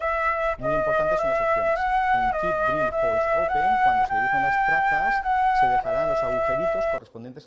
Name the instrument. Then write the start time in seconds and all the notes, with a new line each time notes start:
flute
0.00 E5
0.60 D#5
1.18 E5
1.76 F#5
2.32 D#5
2.91 E5
3.48 F#5
4.09 G5
5.23 F#5
5.83 E5